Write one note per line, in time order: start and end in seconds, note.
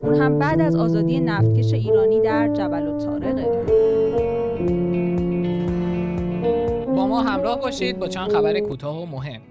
0.02 0.48 D3
0.50 1.37 E3
1.37 1.83 A2
1.85 2.29 A3
2.29 3.20 D4
3.23 3.42 C4
3.42 3.65 A#3
3.65 4.11 A3
4.12 4.58 A#3
4.59 6.41 F3
6.41 6.86 A#3
6.86 7.31 C4
7.32 7.78 C#4
7.78 8.23 F#3
8.23 8.69 G#3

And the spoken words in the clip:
اون هم بعد از آزادی نفتکش ایرانی در جبل الطارقه. با ما همراه باشید با چند خبر کوتاه و مهم.